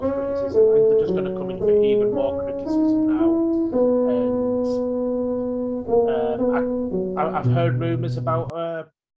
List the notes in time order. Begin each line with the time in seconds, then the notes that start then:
0.01 C#4
0.53 A3
1.07 F#3
1.60 G#3
2.12 C#4
2.65 D#4
3.18 E4
3.72 B3
5.87 A#3
6.38 B3
6.91 F#3
7.43 B2